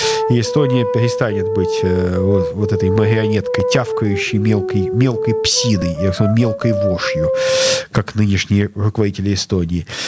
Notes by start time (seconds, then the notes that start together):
0.00 A4
0.42 B4
1.28 A4
2.12 B4
2.56 A4
3.41 B4
3.84 A4
4.04 G4
4.27 F#4
5.10 A4
5.53 B4
5.73 C#5
5.95 D5
6.16 E5
6.38 C#5
6.60 D5
7.00 C5